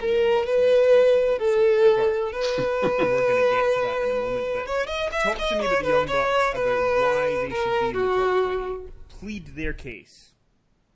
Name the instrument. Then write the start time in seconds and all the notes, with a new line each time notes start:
violin
0.00 A#4
0.46 B4
1.38 A4
2.32 B4
4.66 C#5
4.86 D#5
5.11 E5
5.38 D#5
5.61 C#5
5.83 B4
6.07 C#5
6.54 B4
7.50 A#4
7.93 F#4